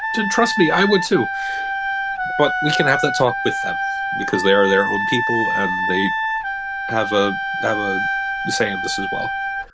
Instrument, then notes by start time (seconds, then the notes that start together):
clarinet
0.00 A5
1.13 G5
2.16 F#5
3.25 G5
4.31 A5
6.42 G5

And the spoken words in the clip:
Trust me, I would too. But we can have that talk with them because they are their own people and they have a have a say in this as well.